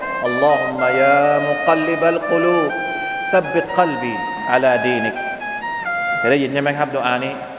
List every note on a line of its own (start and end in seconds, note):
0.00 0.24 C5
0.24 0.48 D5
0.48 0.73 D#5
0.78 1.22 F5
1.22 2.20 D#5
2.21 2.69 D5
2.69 3.42 G5
3.42 3.67 G#5
3.67 4.64 A#5
4.64 5.12 G#5
5.14 5.39 G5
5.39 5.61 G#5
5.61 5.84 A#5
5.84 6.33 F5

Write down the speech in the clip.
อัลลอฮุมะยามุกัลลิบัลกุลูซับบิตกัลบีอาลาดีนิกเคยได้ยินใช่ไหมครับดูอานี้